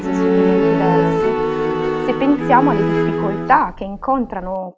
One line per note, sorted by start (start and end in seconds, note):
0.00 0.59 F#3
0.00 1.19 A3
0.00 1.20 C#4
0.00 2.37 A4
0.61 1.19 E3
1.20 2.38 D#3
1.20 3.55 B3
1.20 2.38 F#4
2.37 3.56 E3
2.37 3.56 E4
2.37 3.55 G#4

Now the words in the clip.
se su numeri diversi, se pensiamo alle difficoltà che incontrano